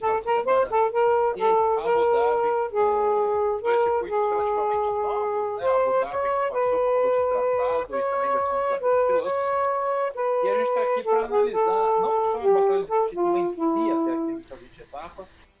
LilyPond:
\new Staff \with { instrumentName = "saxophone" } { \time 4/4 \tempo 4 = 133 a'8 ais'8 c''8 a'8 ais'4 a'4 | ais'2 gis'2 | ais'4 gis'2.~ | gis'8 c''4 cis''4 b'4.~ |
b'4. cis''2 b'8~ | b'8 cis''2 b'4.~ | b'8 a'8 gis'8 a'2 g'8~ | g'8 a'8 f'4 e'2 | }